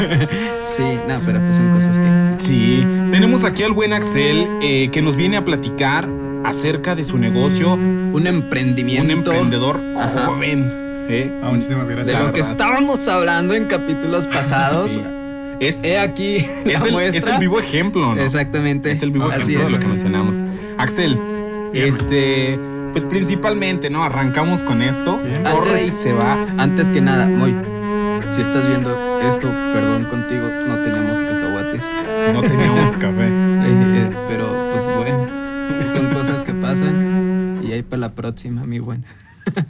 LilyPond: \new Staff \with { instrumentName = "cello" } { \time 4/4 \tempo 4 = 51 ais4 f4 fis4 gis4 | cis2 fis4 cis'4~ | cis'1~ | cis'1~ |
cis'8 fis4 gis4 cis4.~ | cis8 cis'4 a8 gis8 fis4 gis8 | cis'8 b8 cis'8 d'4. e'16 a16 gis8 | fis4 b4 cis'4 fis4 | }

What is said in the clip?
Sí, no, pero pues son cosas que. Sí, tenemos aquí al buen Axel eh, que nos viene a platicar acerca de su negocio, Un emprendimiento. un emprendedor Ajá. joven. ¿eh? Ah, muchísimas De gracias. La lo que verdad. estábamos hablando en capítulos pasados. Sí. Es, He aquí la es, el, muestra. es el vivo ejemplo, ¿no? Exactamente. Es el vivo Así ejemplo es. de lo que mencionamos. Axel, Dígame. este, pues principalmente, ¿no? Arrancamos con esto. Bien. Corre Antes- y se va. Antes que nada, Moy, si estás viendo esto, perdón contigo, no teníamos cacahuates. No teníamos café. Eh, eh, pero pues bueno, son cosas que pasan y ahí para la próxima, mi buen.